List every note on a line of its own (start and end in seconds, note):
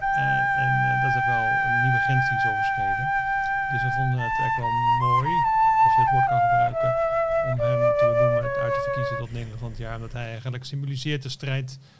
0.00 4.17 G5
4.17 4.59 A5
4.61 5.00 A#5
5.00 5.21 C6
5.24 5.44 A#5
5.44 6.06 A5
6.06 6.27 G5
6.27 6.69 F5
6.72 7.56 E5
7.58 8.41 D5
8.41 9.25 C#5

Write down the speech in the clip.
En, dat is wel een nieuwe grens die is overschreden. Dus we vonden het eigenlijk wel mooi, als je het woord kan gebruiken, om hem te benoemen, het uit te verkiezen tot Nederland van het jaar. Omdat hij eigenlijk symboliseert de strijd